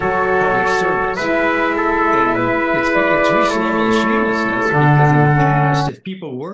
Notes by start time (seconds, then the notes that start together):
0.00 F#3 F#4 A4 C#5
1.15 G#3 E4 B4 E5
1.76 A4
2.34 B4
2.93 D5
3.49 A3 A4 C#5
4.69 D3 D4 F#5
5.32 C#4